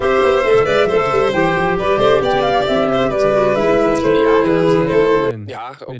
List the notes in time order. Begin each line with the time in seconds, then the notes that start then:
0.00 C4 G4 C5 E5
0.22 B3
0.44 A3 A4
0.65 G#3 B4 D5
0.87 A3 A4 C5
1.11 G3
1.32 E3 G4 G5
1.56 F3
1.78 G3 B4 D5
1.98 A3 C5
2.20 B3 D5 G5
2.41 F5
2.66 C4 E5
2.93 C5
3.08 G3 B4 D5
3.32 F#4
3.55 G#3 E4 E5
4.02 A3 C5
4.24 A4
4.43 E3 G#4 B4
4.87 A3 A4 C5